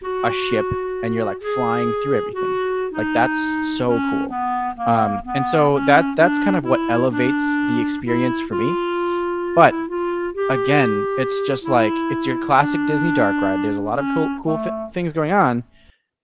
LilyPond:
\new Staff \with { instrumentName = "clarinet" } { \time 4/4 \tempo 4 = 129 fis'2. gis'4~ | gis'4 fis'4~ fis'16 dis'4.~ dis'16~ | dis'16 cis'4 b4 ais4 b8.~ | b16 cis'4 d'4 e'4 d'8.~ |
d'4~ d'16 e'4 f'4.~ f'16~ | f'8. e'8 f'4 g'4.~ g'16~ | g'4 e'2 d'4~ | d'2 cis'4 a4 | }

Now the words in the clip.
a ship and you're like flying through everything. Like that's so cool. Um and so that's that's kind of what elevates the experience for me. But again, it's just like it's your classic Disney dark ride. There's a lot of cool cool fi- things going on